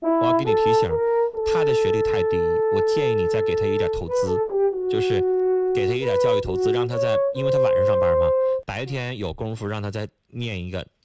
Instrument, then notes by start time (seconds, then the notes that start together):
horn
0.02 E4
0.44 A4
0.89 A#4
1.34 A4
4.07 B4
4.27 A4
4.50 G4
4.72 F#4
6.01 B4
6.45 F#4
6.90 C#5
7.34 C5